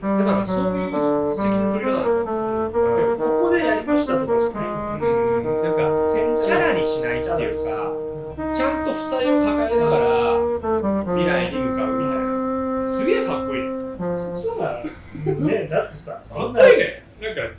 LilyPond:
\new Staff \with { instrumentName = "bassoon" } { \time 4/4 \tempo 4 = 133 g4 fis4 d4 g4 | c'8 ais8 a4 ais4 dis4 | dis'8 d'8 c'8 ais8 gis4 ais4 | dis1~ |
dis2~ dis8 dis'4.~ | dis'8 d'4 ais2 a8 | g8 f4 c'2~ c'8~ | c'2. f4 | }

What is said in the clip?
だからそういう責任の取り方なんじゃない？でもここでやりましたとかじゃないの？かうもしれないん。なんかチャラにしないっていうかちゃんと負債を抱えながら未来に向かうみたいな。すげえかっこいいねそっちの方がね だってさかそんなっこいいねなんか